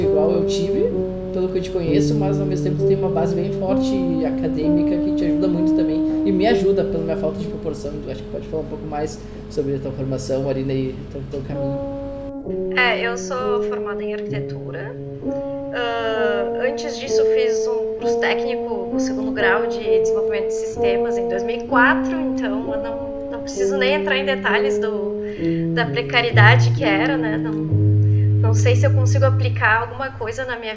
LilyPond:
\new Staff \with { instrumentName = "tuba" } { \time 4/4 \tempo 4 = 65 g4 fis4 d4 g4 | c'4 d'4 dis'4 g4 | gis1~ | gis8 cis'4 fis4 gis4 cis8~ |
cis8 cis'4 ais4 a4 ais8~ | ais8 c'8 ais8 a4 ais4 c'8~ | c'8 cis'4 g4 gis4 e8 | cis8 ais,8 dis4 gis,2 | }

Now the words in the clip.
igual eu tive, pelo que eu te conheço, mas ao mesmo tempo tu tem uma base bem forte acadêmica que te ajuda muito também e me ajuda pela minha falta de proporção. Eu acho que pode falar um pouco mais sobre a tua formação, Marina, e teu, teu caminho. É, eu sou formada em arquitetura. Uh, antes disso, fiz um curso técnico com segundo grau de desenvolvimento de sistemas em 2004, então eu não, não preciso nem entrar em detalhes do, da precariedade que era, né? Não, não sei se eu consigo aplicar alguma coisa na minha